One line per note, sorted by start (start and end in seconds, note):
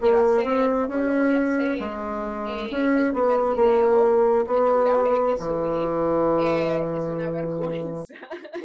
0.00 0.44 A#3
0.44 0.88 C4
0.88 1.77 C#4
1.79 2.69 G#3
2.70 3.13 C#4
3.13 3.56 B3
3.56 4.45 A#3
4.46 5.36 B3
5.39 8.05 E3